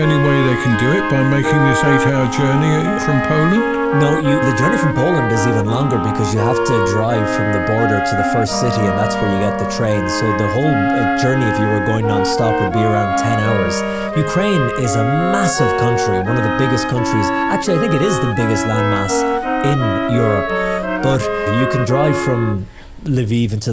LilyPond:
<<
  \new Staff \with { instrumentName = "flute" } { \time 4/4 \tempo 4 = 85 cis''4 c''4 ais'4 gis'4 | dis''4 cis''4 c''4 ais'4 | gis'4 cis''4 dis''4 f''4 | dis''4 cis''4 c''4 f''4 |
gis''4 fis''4 f''4 dis''4~ | dis''4 f''4 fis''4 gis''4 | a''4 gis''2 fis''4 | e''4 dis''8 e''16 fis''16 dis''4 cis''4 | }
  \new Staff \with { instrumentName = "oboe" } { \time 4/4 gis'2 g'4 dis'4 | gis'4. g'8 gis'4 g'4 | dis'4 ais'4 gis'2 | ais'2 gis'2~ |
gis'4 ais'8 c''8 cis''2 | c''4 cis''2 dis''4 | cis''4 dis''4 e''4. dis''8~ | dis''8 cis''4 c''16 ais'16 c''4 gis'4 | }
  \new Staff \with { instrumentName = "clarinet" } { \time 4/4 f'4 dis'4. cis'8 c'4~ | c'4 cis'4 dis'4. cis'8 | c'4 f'4 dis'4 cis'8 c'8 | ais2 dis'4 cis'4 |
dis'4 cis'8 dis'8 f'8 cis'8 ais'4 | gis'2 fis'4 dis'4 | e'4 gis'8 fis'8 e'8 dis'8 cis'8 dis'8 | e'8 gis'8 a'8 dis'8 gis'8 fis'8 f'4 | }
  \new Staff \with { instrumentName = "bassoon" } { \time 4/4 cis4 gis4 dis4 gis,4 | gis4 ais4 c'8 cis'8 dis'8 dis8 | gis4 ais4 c'4 cis'4 | g2 gis4 cis'4 |
c'4 ais4 gis4 g4 | gis4 cis'8 c'8 ais4 c'4 | cis'4 c'4 cis'8 b8 ais8 c'8 | cis'4 fis4 gis4 cis4 | }
>>